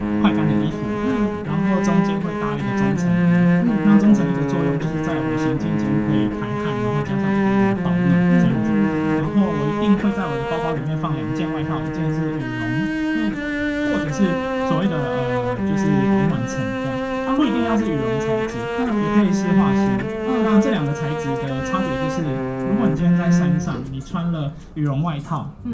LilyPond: \new Staff \with { instrumentName = "cello" } { \time 4/4 \tempo 4 = 81 gis,4 gis4 g4 gis8 g8 | f4 dis8 cis4 dis4 gis,8~ | gis,8 gis4 g4 f4 dis8~ | dis8 gis4 ais4 dis4.~ |
dis8. dis'4~ dis'16 d'4 c'4 | b4 g4 c'4. ais8 | a4 ais8 gis8 g4 a4 | ais4 c'4 c4 f4 | }